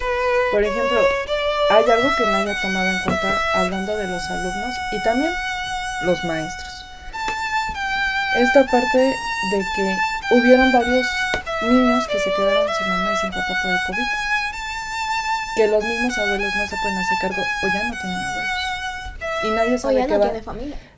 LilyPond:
\new Staff \with { instrumentName = "violin" } { \time 4/4 \tempo 4 = 97 b'4 cis''4 d''4 e''4 | fis''4 e''4 fis''2~ | fis''2.~ fis''8 a''8~ | a''8 g''4. a''8 ais''4 a''8~ |
a''8 g''4 fis''4 e''4 d''8~ | d''8 e''4 fis''4 gis''4 a''8~ | a''4. gis''8 fis''8 gis''8 a''4 | gis''4 fis''2 e''4 | }